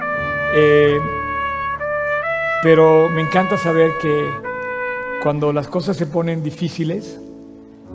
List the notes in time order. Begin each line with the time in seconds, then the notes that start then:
0.00 D5
0.89 C#5
1.79 D5
2.22 E5
2.65 C#5
4.43 B4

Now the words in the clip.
Eh, pero me encanta saber que cuando las cosas se ponen difíciles,